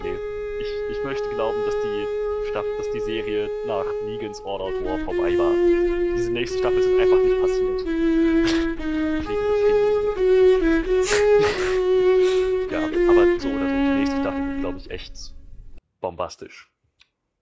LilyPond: \new Staff \with { instrumentName = "viola" } { \time 4/4 \tempo 4 = 130 gis'1~ | gis'1~ | gis'2 fis'8 dis'8 f'4~ | f'2 fis'2~ |
fis'4 e'2 dis'4 | gis'2 fis'4 e'8 fis'8 | gis'4 fis'2~ fis'8 dis'8 | f'4 cis'2. | }